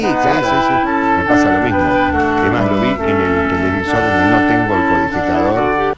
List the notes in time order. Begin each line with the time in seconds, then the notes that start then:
0.00 B3 D#4 B4 F#5
0.41 E4 G5
0.83 C#4 A4 A5
1.25 D4 F#5
1.69 B3 B4 G5
2.11 A3 F#4 F#5
2.55 G3 B4 E5
2.96 A3 C#4 A4
3.83 D4 F#5
4.68 C#4 E4 A5
5.08 D4 F#5
5.31 E4
5.52 D3 F#4 D5
5.76 G4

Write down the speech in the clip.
sí, claro. Sí, sí, me pasa lo mismo. Es más, lo vi en el televisor donde no tengo el codificador